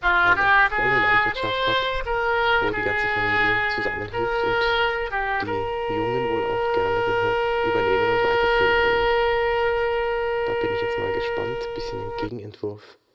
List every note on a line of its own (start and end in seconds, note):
0.02 0.35 F4
0.35 0.69 G4
0.70 1.35 G#4
1.35 2.03 C5
2.05 2.72 A#4
2.72 4.08 G#4
4.12 5.10 A#4
5.10 5.45 G4
5.46 12.28 A#4